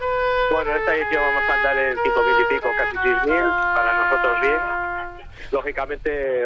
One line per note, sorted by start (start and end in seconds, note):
0.00 0.65 B4
0.65 0.97 A4
0.98 1.95 G#4
1.95 2.61 A#4
2.61 2.94 G#4
2.94 3.26 F#4
3.27 5.22 F4